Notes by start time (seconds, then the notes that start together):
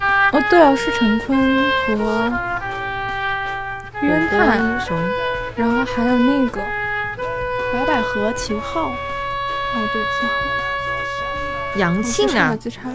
0.00 G4
0.33 G#4
0.62 A#4
1.31 C5
1.98 A#4
2.30 F4
2.60 G4
3.93 G#4
4.56 F#4
4.86 B4
5.56 A#4
5.85 B4
6.54 G#4
7.17 B4
8.48 C#5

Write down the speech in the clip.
哦，对啊，是陈坤和冤太英雄，然后还有那个白百合、秦昊，哦，对，秦昊，杨庆啊，